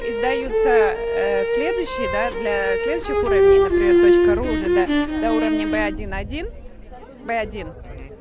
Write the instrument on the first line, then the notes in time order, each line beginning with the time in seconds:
viola
0.00 A#4
0.49 A4
0.95 A#4
1.86 C5
2.33 A#4
3.03 G#4
3.25 G4
3.69 F4
4.43 D#4
4.64 F4
4.87 D4
5.07 D#4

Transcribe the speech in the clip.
издаются э, следующие, да, для следующих уровней, например, .ru уже до, до уровня B1.1, B1